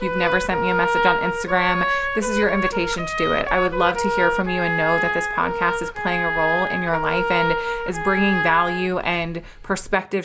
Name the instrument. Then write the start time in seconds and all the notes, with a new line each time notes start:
oboe
0.00 B4
0.51 A#4
1.47 C#5
2.21 B4
2.47 C#5
2.72 A#4
2.96 D#5
3.45 C#5
3.71 B4
3.94 A#4
4.45 G#4
5.41 A#4
5.94 G#4
6.91 A#4
7.92 G#4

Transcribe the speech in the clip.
you've never sent me a message on Instagram, this is your invitation to do it. I would love to hear from you and know that this podcast is playing a role in your life and is bringing value and perspective